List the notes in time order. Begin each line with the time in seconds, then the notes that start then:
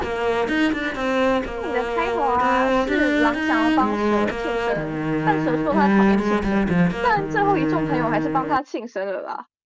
0.02 A#3
0.48 D#4
0.72 D4
0.95 C4
1.44 A#3
2.40 C4
2.87 D4
3.34 D#4
3.80 G#3
4.30 A#3
4.76 D#3
5.71 G3
6.19 G#3
6.43 G3
6.69 F3
6.90 A#3
7.16 D#3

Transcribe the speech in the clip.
电影的开头啊，是狼想要帮蛇庆生，但蛇说他讨厌庆生，但最后一众朋友还是帮他庆生了啦。